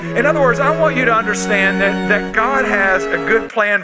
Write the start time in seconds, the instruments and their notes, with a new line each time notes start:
0.00 cello E3, viola E4, violin C#5
0.06 violin G#4
0.62 viola D#4
1.17 cello F#3, viola C#4, violin A#4 F#5
2.32 cello G#3, viola B3, violin G#4 E5
2.92 cello A#3, viola C#4